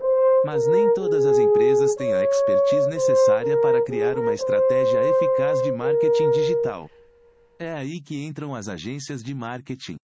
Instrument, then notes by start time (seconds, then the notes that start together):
horn
0.00 C5
0.51 A#4
0.99 G#4
1.97 C#5
2.94 C5
3.40 A#4
3.90 G#4
4.13 A#4
4.39 C5
5.80 A#4